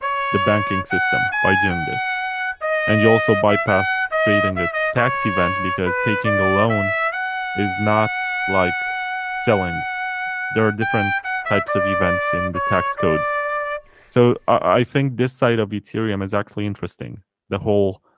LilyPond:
\new Staff \with { instrumentName = "trumpet" } { \time 4/4 \tempo 4 = 139 cis''2 fis''4 gis''4 | fis''2 dis''2 | e''8 fis''4 dis''4 e''8 dis''8 cis''8~ | cis''4. b'4 d''4 e''8~ |
e''8 fis''2.~ fis''8~ | fis''1~ | fis''4 g''4 fis''8 e''8 d''4~ | d''4 cis''4 d''2 | }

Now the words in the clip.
the banking system by doing this. And you also bypass creating a tax event because taking a loan is not like selling. There are different types of events in the tax codes. So I, I think this side of ethereum is actually interesting the whole